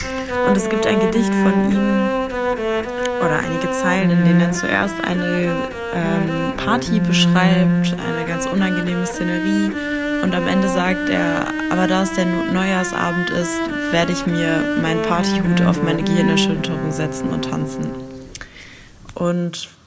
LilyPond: \new Staff \with { instrumentName = "cello" } { \time 4/4 \tempo 4 = 105 c'8 b8 a4 g4 c'4 | b8 a8 b4 c'4 f4 | f'8 e'8 d'8 c'8 ais8 g8 c'8 c8 | f2 ais8 c'8 d'8 ais8 |
dis'4 d'4 c'4 d'4 | dis'4 e'4 f'4. e'8 | d'8 cis'8 d'4 a8 g8 f8 d8 | g4 c2. | }